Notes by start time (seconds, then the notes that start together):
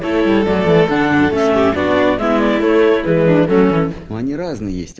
0.00 A3 E4 A4 C#5
0.24 G3
0.45 F#3 A3 D5
0.65 E3
0.88 D3 D4 F#5
1.29 A3 C#4 E5
1.53 G4
1.74 B3 D4 F#4 D5
2.18 G#3 B3 E4 E5
2.39 D5
2.59 A3 C#5
3.03 E3 G#3 B4
3.26 D4
3.47 F#3 A3 C#4 A4
3.69 E3 C#4